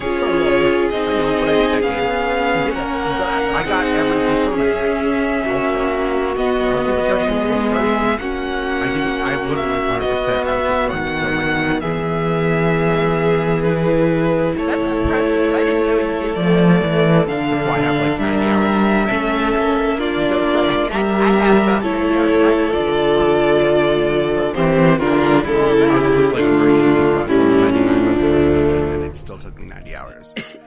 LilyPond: <<
  \new Staff \with { instrumentName = "violin" } { \time 4/4 \tempo 4 = 66 cis''4 dis''4 f''4 fis''4~ | fis''4 e''2 dis''4~ | dis''8 e''8 fis''4. e''8 dis''8 e''8 | fis''4 e''2 b'4 |
cis''2 d''4 f''4 | e''2 d''4 e''4 | cis''4 d''2 c''8 ais'8 | a'8 g'8 f'4 e'8 d'4. | }
  \new Staff \with { instrumentName = "violin" } { \time 4/4 gis'2. ais'4 | gis'2 fis'2 | gis'4 fis'2.~ | fis'4 gis'2. |
a'1 | ais'4 a'4 f'4 ais'4 | a'2. g'8 f'8 | e'4 d'4 cis'4 a4 | }
  \new Staff \with { instrumentName = "viola" } { \time 4/4 f'4 dis'4 cis'2 | dis'4 cis'2 b4~ | b4 cis'2 b4~ | b2. e'4~ |
e'2 a4 d'4~ | d'4 cis'4 d'4 g'4 | e'4 f'2 c'8 d'8 | e'4 a4 g8 f4. | }
  \new Staff \with { instrumentName = "cello" } { \time 4/4 cis'4 c'4 b4 ais4 | c'4 cis'4 ais4 b4 | gis4 ais2 b4 | dis4 e2. |
a2 f8 e8 d4 | g4 a8 ais4. g4 | a4 d2 e8 d8 | cis4 d4 a,4 d,4 | }
>>